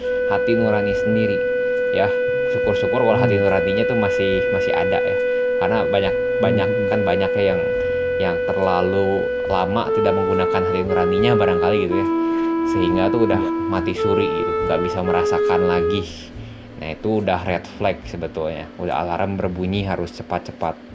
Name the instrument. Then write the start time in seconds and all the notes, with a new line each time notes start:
clarinet
0.00 B4
9.84 A4
10.86 G#4
11.88 E4
13.95 A4
15.02 G#4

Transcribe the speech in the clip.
hati nurani sendiri ya syukur-syukur kalau hati Hmm. nuraninya tuh masih masih ada ya karena banyak banyak Hmm. kan banyaknya yang yang terlalu lama tidak menggunakan hati nuraninya barangkali gitu ya sehingga tuh udah Iya. mati suri gitu nggak bisa merasakan lagi nah itu udah red flag sebetulnya udah alarm berbunyi harus cepat-cepat